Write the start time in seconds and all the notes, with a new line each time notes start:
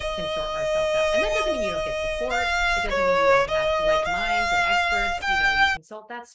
0.00 D#5
2.30 F5
2.90 C#5
3.47 D#5
4.05 F5
5.21 G5